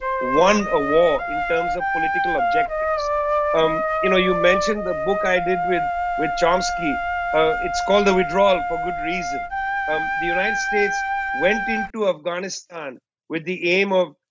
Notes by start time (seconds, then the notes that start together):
0.00 C5
0.58 D#5
1.18 F5
1.78 G5
2.38 F5
2.67 D#5
2.97 D5
3.55 D#5
4.14 D5
4.74 D#5
5.34 F5
9.50 G5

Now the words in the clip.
won a war in terms of political objectives? Um, you know, you mentioned the book I did with with Chomsky. Uh, it's called The Withdrawal for good reason. Um, the United States went into Afghanistan with the aim of